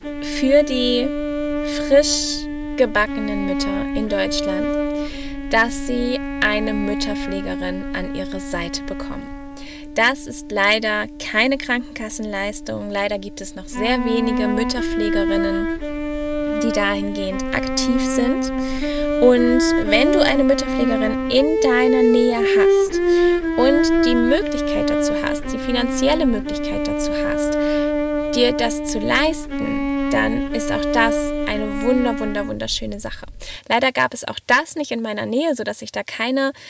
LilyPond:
\new Staff \with { instrumentName = "viola" } { \time 4/4 \tempo 4 = 59 d'2. cis'4 | d'4 cis'2.~ | cis'4. d'2~ d'8~ | d'4. b4 e'4 d'8~ |
d'4 c'4. d'8 e'8 d'8 | c'4 a'4 g'8 f'8 e'4 | d'4 c'4 d'2~ | d'4 cis'4 d'4 cis'4 | }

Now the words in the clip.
für die frisch gebackenen Mütter in Deutschland, dass sie eine Mütterpflegerin an ihre Seite bekommen. Das ist leider keine Krankenkassenleistung. Leider gibt es noch sehr wenige Mütterpflegerinnen die dahingehend aktiv sind. Und wenn du eine Mütterpflegerin in deiner Nähe hast und die Möglichkeit dazu hast, die finanzielle Möglichkeit dazu hast, dir das zu leisten, dann ist auch das eine wunder, wunder, wunderschöne Sache. Leider gab es auch das nicht in meiner Nähe, sodass ich da keine